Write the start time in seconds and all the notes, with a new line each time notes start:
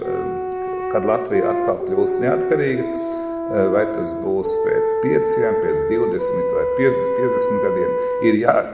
0.01 F#4
1.30 F4
1.78 F#4
2.67 E4
4.41 A4
6.17 B4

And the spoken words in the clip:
kad Latvija atkal kļūs neatkarīga, vai tas būs pēc 5, pēc 20 vai 50 gadiem, ir jā,